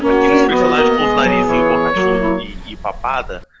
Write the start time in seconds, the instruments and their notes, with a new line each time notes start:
0.00 bassoon A#3, viola C#4, saxophone F#4, oboe C#5
0.50 bassoon B3, viola B3, oboe D#5
0.75 bassoon A#3
0.96 bassoon G#3, saxophone G#4
1.23 bassoon F#3
1.46 bassoon E3, oboe C#5
1.93 bassoon F#3, viola A#3, saxophone F#4
2.18 saxophone E4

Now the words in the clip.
Pra Aqueles personagens com os narizinhos borrachudo e, e papada